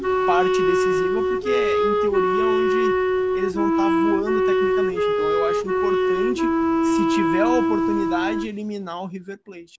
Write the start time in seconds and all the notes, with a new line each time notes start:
0.00 F#4
1.42 G#4
2.10 F#4
3.53 E4
4.22 F#4
4.92 G#4
5.64 F#4
6.34 E4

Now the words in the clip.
parte decisiva, porque é, em teoria, onde eles vão estar tá voando tecnicamente. Então eu acho importante, se tiver a oportunidade, eliminar o River Plate.